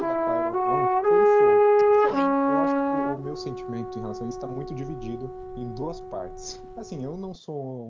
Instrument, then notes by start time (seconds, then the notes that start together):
trombone
0.00 E4
0.53 F#4
1.03 G#4
2.11 C#4
3.17 F#4